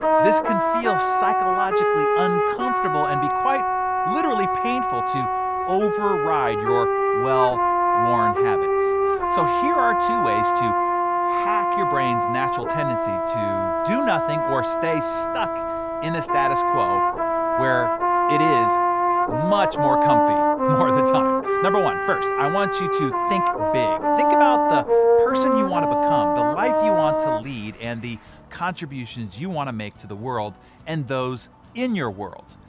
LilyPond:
\new Staff \with { instrumentName = "trombone" } { \time 4/4 \tempo 4 = 70 dis'8 e'8 fis'4 gis'4 fis'4~ | fis'2~ fis'8. gis'4 g'16~ | g'8. f'4 g'4 f'4~ f'16~ | f'2~ f'8. e'4~ e'16~ |
e'2. f'4 | e'4 f'4. dis'8 d'4 | c'4 g'2 f'8 dis'8 | d'4 ais8 c'8 d'4 dis'4 | }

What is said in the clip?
This can feel psychologically uncomfortable and be quite literally painful to override your well worn habits. So, here are two ways to hack your brain's natural tendency to do nothing or stay stuck in the status quo where it is much more comfy more of the time. Number one, first, I want you to think big. Think about the person you want to become, the life you want to lead, and the contributions you want to make to the world and those in your world.